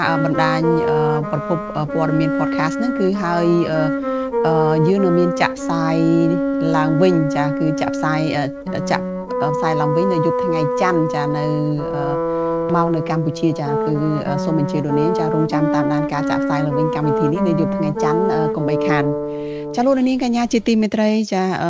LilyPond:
\new Staff \with { instrumentName = "bassoon" } { \time 4/4 \tempo 4 = 97 cis'8 c'8 ais4 gis4 cis'4~ | cis'4 gis4 cis'8 c'8 ais4 | c'4 cis'2.~ | cis'2 fis4 b4~ |
b2. e4~ | e2 a8 gis8 fis4 | a4 d'4 cis'4 b8 a8 | g4 a4 d2 | }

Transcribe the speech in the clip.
បណ្ដាញប្រភព ព័ត៌មាន podcast ហ្នឹងគឺហើយ យើងនៅមានចាក់ផ្សាយឡើងវិញចាគឺចាក់ផ្សាយចាក់ផ្សាយឡើងវិញនៅយប់ថ្ងៃច័ន្ទចានៅម៉ោងនៅកម្ពុជាចាគឺសូមអញ្ជើញលោកនាងចារងចាំតាមដានការចាក់ផ្សាយឡើងវិញកម្មវិធីនេះនៅយប់ថ្ងៃច័ន្ទកុំបីខានចាលោកនាងកញ្ញាជាទីមេត្រីចា